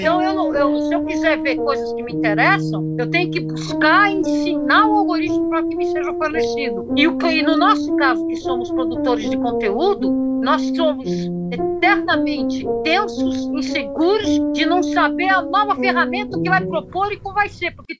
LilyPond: \new Staff \with { instrumentName = "tuba" } { \time 4/4 \tempo 4 = 114 dis'4 d'4 dis'4 ais4 | dis2. dis'4 | d'4 dis'4 e'4 f'4 | ais4 c'4 d'4 e'4 |
f'8 e'8 d'8 c'8 ais4 c'4~ | c'4 f4 f'8 e'8 d'8 c'8 | ais4 c'4 cis'4 d'4~ | d'4 cis'4 b4 e8 fis8 | }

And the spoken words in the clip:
Então, eu não, eu, se eu quiser ver coisas que me interessam, eu tenho que buscar ensinar o algoritmo para que me seja fornecido. E, o, e no nosso caso, que somos produtores de conteúdo, nós somos eternamente tensos, inseguros, de não saber a nova ferramenta que vai propor e como vai ser, porque